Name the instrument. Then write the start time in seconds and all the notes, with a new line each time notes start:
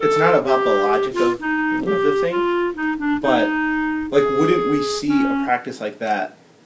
clarinet
0.00 A4
0.44 G4
1.12 F4
1.39 D#4
1.83 G4
2.28 F4
2.74 D#4
2.97 D4
3.20 D#4
4.10 G#4
5.05 C#4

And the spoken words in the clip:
it's not about the logic of Mm-hmm. of the thing, but like, wouldn't we see a practice like that,